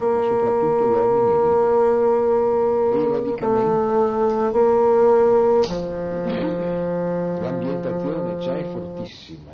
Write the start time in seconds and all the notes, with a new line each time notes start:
0.00 A#3
3.40 A3
4.52 A#3
5.68 F3